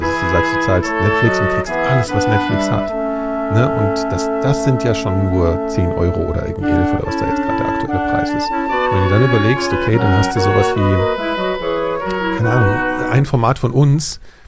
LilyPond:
<<
  \new Staff \with { instrumentName = "flute" } { \time 4/4 \tempo 4 = 145 b'2 cis''4 dis''4 | e''4 fis''4 e''2~ | e''1~ | e''1 |
fis''4 a''2 fis''4 | a''2 gis''2 | fis''2 dis''4 e''8 dis''8 | cis''2 b'2 | }
  \new Staff \with { instrumentName = "oboe" } { \time 4/4 gis'2 a'2 | gis'4 b'2 a'4~ | a'1~ | a'1~ |
a'1~ | a'4 d''8 cis''2 b'8 | ais'4 cis''4 b'2~ | b'4 ais'4 fis'2 | }
  \new Staff \with { instrumentName = "clarinet" } { \time 4/4 e'2. fis'4 | b4 d'2 cis'4~ | cis'1~ | cis'1 |
d'4 e'8 d'8 e'4 d'4~ | d'8 e'8 fis'2 f'4 | cis'4 fis'2 e'8 fis'8 | gis'4 fis'8 e'8 dis'2 | }
  \new Staff \with { instrumentName = "bassoon" } { \time 4/4 e2 a4 fis4 | e4 b4 g4 a4~ | a1~ | a1 |
d'4 cis'2 d'4~ | d'8 cis'8 b4 cis'4 cis4 | fis4 ais4 b8 ais8 gis8 fis8 | e4 fis4 b,2 | }
>>